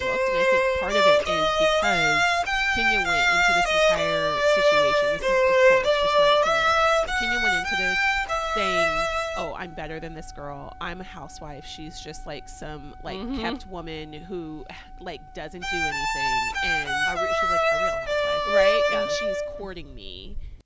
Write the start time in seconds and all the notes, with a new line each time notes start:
0.00 C5
0.89 D5
1.25 D#5
1.82 F5
2.46 G5
3.04 F5
3.65 D#5
3.97 D5
5.22 C5
5.83 D5
6.42 E5
7.07 F#5
7.64 G5
8.28 E5
9.51 F#5
15.61 G5
15.91 A5
16.54 G5
16.86 F#5
17.15 E5
18.06 D5